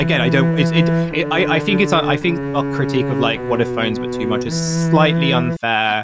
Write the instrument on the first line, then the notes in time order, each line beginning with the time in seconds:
cello
0.00 E3
1.10 D3
2.22 C#3
3.35 B2
4.45 E3